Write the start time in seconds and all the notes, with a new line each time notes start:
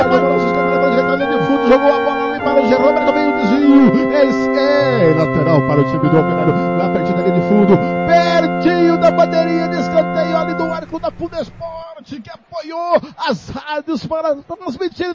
0.00 F3 C4 G#4 F5
1.18 A#3 C#4 A#4 G5
2.39 B3 D4 G#4 F5
3.02 G4
3.60 C4 E5
4.79 C3
6.00 F3 A4 F5